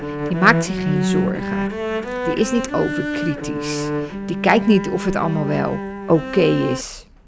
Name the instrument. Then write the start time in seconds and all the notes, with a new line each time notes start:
cello
0.00 D3
0.33 E3
0.66 F#3
1.37 G3
1.70 A3
2.03 B3
2.39 C4
2.68 D4
3.40 D3
4.11 G3
6.14 C4